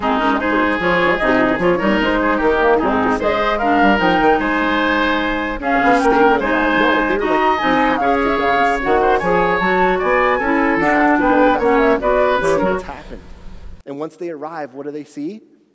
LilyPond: <<
  \new Staff \with { instrumentName = "flute" } { \time 4/4 \tempo 4 = 150 gis'8 ais'8 c''4 cis''4 dis''4 | cis''4 c''4 ais'4 gis'4 | dis''4 f''4 g''4 gis''4~ | gis''2 f''4 g''4 |
gis''2 ais''4 gis''4 | f''8 dis''16 e''16 f''4 fis''4 gis''4 | a''4 gis''2 fis''4 | g''4 fis''8 e''8 d''4 cis''4 | }
  \new Staff \with { instrumentName = "oboe" } { \time 4/4 dis'4 gis'2.~ | gis'8 ais'4 gis'8 g'4 dis'4 | c''4 ais'2 c''4~ | c''2 gis'4 ais'4 |
c''2 dis''2 | cis''2~ cis''8 c''8 cis''4~ | cis''4 d''4 a'2 | b'4 cis''4 b'4. ais'8 | }
  \new Staff \with { instrumentName = "clarinet" } { \time 4/4 c'8 cis'8 dis'4 f'4 dis'4 | f'8 dis'2 ais8 c'4 | gis'4 d'4 dis'2~ | dis'2 cis'2 |
dis'2 fis'4 dis'4 | gis'2 fis'4 gis'4 | fis'2 e'4 d'4~ | d'4 cis'4 fis'4 g'8 fis'8 | }
  \new Staff \with { instrumentName = "bassoon" } { \time 4/4 gis2 f4 c4 | f8 g8 gis4 dis4 gis,4 | gis4. g8 f8 dis8 gis4~ | gis2 cis'8 b8 ais4 |
gis2 dis'4 c'4 | cis'4 cis4 dis4 f4 | fis4 b4 cis'4 d'4 | b4 ais4 b4 e8 fis8 | }
>>